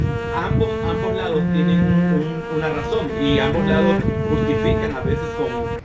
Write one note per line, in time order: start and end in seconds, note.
0.00 0.42 A#3
0.42 1.31 A3
1.34 2.21 F3
2.21 3.09 A#3
3.09 3.53 A3
3.55 4.00 G3
4.01 4.90 A3
4.91 5.79 A#3